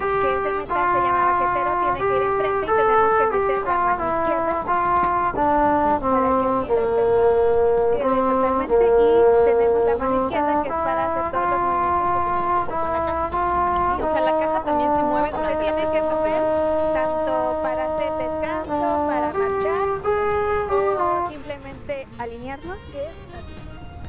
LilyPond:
\new Staff \with { instrumentName = "trombone" } { \time 4/4 \tempo 4 = 90 g'4 f'2 g'4 | a'4 g'8 f'8 e'4 f'4 | d'4 c'4 ais2 | c'4 ais2 c'8 d'8 |
e'4 f'2 e'4 | f'4 dis'4 d'4 dis'4~ | dis'1 | d'4 g'4 gis'4 g'8 f'8 | }